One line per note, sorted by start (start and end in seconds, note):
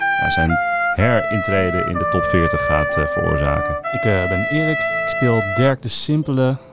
0.00 0.48 G5
0.48 0.96 F5
0.99 1.94 E5
1.94 3.83 D5
3.83 5.72 E5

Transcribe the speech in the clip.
ja, zijn herintreden in de top 40 gaat veroorzaken. Ik ben Erik. Ik speel Dirk de Simpele.